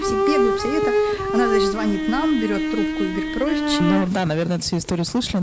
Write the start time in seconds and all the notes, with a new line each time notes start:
0.00 G4
0.58 G#4
1.17 G4
1.73 D#4
3.46 D4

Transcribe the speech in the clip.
все бегают, все это. Она, значит, звонит нам, берет трубку Игорь Петрович. Ну да, наверное, эту всю историю слышали.